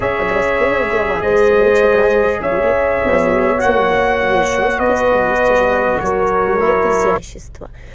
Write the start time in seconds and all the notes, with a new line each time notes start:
0.00 C#4 G#4 C#5 E5
1.21 G#3 C5 D#5
2.40 C#4 C#5 E5
3.03 B3
3.57 A#3 F#4 F#5
4.78 B3 B4 D#5
6.00 F#3 A#4 C#5
6.59 E4